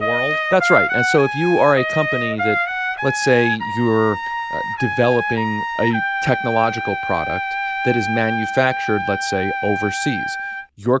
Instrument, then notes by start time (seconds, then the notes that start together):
trumpet
0.00 D#5
0.59 F5
0.89 F#5
1.18 G#5
1.76 D#5
2.38 F5
2.67 F#5
2.97 G#5
3.59 A#5
4.77 G#5
5.36 A#5
5.92 G5